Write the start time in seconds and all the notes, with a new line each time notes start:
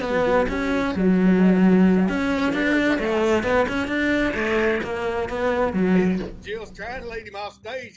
0.00 B3
0.48 C#4
0.95 F#3
2.08 C#4
2.53 D4
2.99 A3
3.43 B3
3.68 C#4
3.87 D4
4.34 A3
4.83 A#3
5.29 B3
5.73 F#3